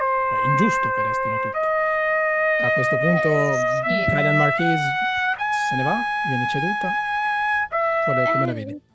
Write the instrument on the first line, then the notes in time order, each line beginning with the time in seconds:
trumpet
0.00 C5
1.53 D#5
3.83 E5
4.58 F#5
5.38 G#5
7.71 E5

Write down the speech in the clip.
cioè, ingiusto che restino tutte. A questo punto, eh, sì. Kylan Marquez se ne va? Viene ceduta? Quale, come eh, la vedi?